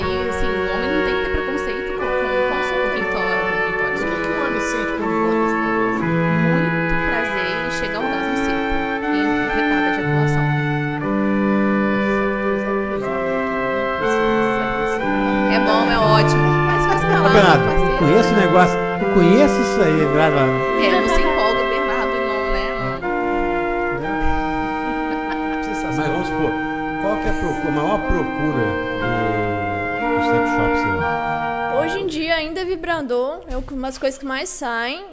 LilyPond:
<<
  \new Staff \with { instrumentName = "trumpet" } { \time 4/4 \tempo 4 = 60 cis''2 d''2~ | d''4 cis''4 b'2 | g''4 fis''8 g''8 fis''4 d''4~ | d''4 e''4 fis''4 g''4 |
a''4 g''4 f''2 | e''2. f''4 | g''1~ | g''4 f''2 g''4 | }
  \new Staff \with { instrumentName = "oboe" } { \time 4/4 ais'2 b'4 a'4 | b'4 a'4 gis'2 | a'2. b'4~ | b'4 c''2 b'4 |
d''4. c''4. b'4 | c''2. ais'4~ | ais'1 | c''2 ais'2 | }
  \new Staff \with { instrumentName = "clarinet" } { \time 4/4 fis'1 | e'1~ | e'4 d'2. | g'2 a'4 d'4 |
f'4 g'4 a'4 g'4~ | g'2. f'4 | dis'1~ | dis'2 d'4 ais4 | }
  \new Staff \with { instrumentName = "double bass" } { \time 4/4 fis2 b4 fis4 | gis4 a4 e4 e'4 | cis'4 d'4 d4 g4~ | g4 c'4 a4 g4 |
d4 e4 f4 g4 | c'2. d'4 | dis'2 dis4 dis'8 d'8 | c'8 ais8 gis4 ais4 dis4 | }
>>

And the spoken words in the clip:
E assim, o homem não tem que ter preconceito com, com, com, com, certeza. clitó- com E clitóris. o que, com- que o homem sente quando bota esse negócio? Muito prazer e chega ao orgasmo seco. E É retarda a ejaculação. É. Olha, só que interessante para os homens aí que né, precisam de um negócio aí. desse aí. Tá aí É ideia. bom, é ótimo. Mas se você tá com Bernardo, a eu conheço o negócio. Eu conheço isso aí, Bernardo. É, não se empolga, Bernardo, e não, né? Não. Não, não. Precisa Mas vamos supor, qual que é a, procu- a maior procura do, do sex shop seu lá? Hoje em dia ainda é vibrador, é uma das coisas que mais saem.